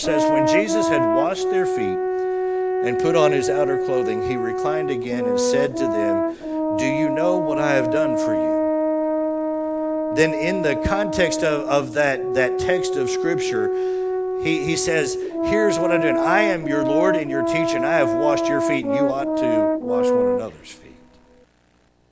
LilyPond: \new Staff \with { instrumentName = "horn" } { \time 4/4 \tempo 4 = 94 dis'4 e'4 fis'2~ | fis'1 | b4 e'4 dis'2~ | dis'1~ |
dis'2. fis'4~ | fis'1 | e'2 dis'4 e'4~ | e'4. cis'8 dis'4 b4 | }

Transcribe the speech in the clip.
says, When Jesus had washed their feet, and put on his outer clothing, he reclined again and said to them, Do you know what I have done for you? Then, in the context of, of that, that text of Scripture, he, he says, Here's what I'm doing. I am your Lord and your teacher, and I have washed your feet, and you ought to wash one another's feet.